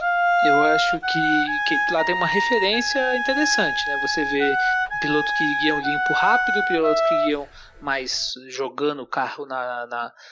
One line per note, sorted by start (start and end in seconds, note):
0.00 0.97 F5
1.02 1.46 F#5
1.46 1.95 G#5
1.97 2.69 A#5
2.71 4.39 G#5
4.39 4.87 F#5
4.89 5.82 G#5
5.82 6.79 F#5
6.82 7.30 E5